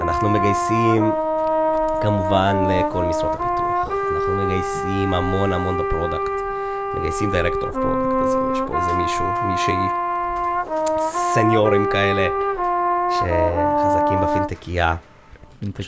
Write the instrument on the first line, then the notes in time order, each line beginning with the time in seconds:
trombone
0.00 F4
0.99 D#4
2.43 D4
2.91 D#4
3.38 F4
3.89 G4
7.72 C4
8.71 F4
10.65 D#4
11.13 F4
11.64 G4
12.56 F4
13.28 D#4
13.54 D4